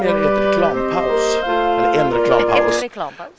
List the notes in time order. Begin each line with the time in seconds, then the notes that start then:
0.00 G3 G4 B4 D5
0.71 C4 C5 D#5
1.07 A#3
1.41 A3 F4 F5
2.09 A#3 A#4 D5
2.47 G#4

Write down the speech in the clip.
Därefter kommer ett reklampaus. Eller en reklampaus. reklampaus.